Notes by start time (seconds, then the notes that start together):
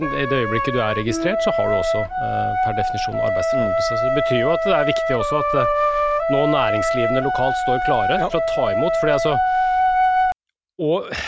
0.00 C#5
1.05 E4
1.30 E5
2.08 F#5
3.11 E5
5.18 D5
6.19 E5
7.21 F#5
8.29 E5
9.30 F#5